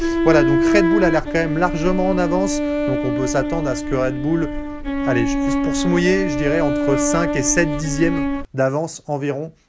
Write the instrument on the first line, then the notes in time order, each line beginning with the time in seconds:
viola
0.00 E4
1.25 D4
4.83 C#4
6.03 D4
7.82 C#4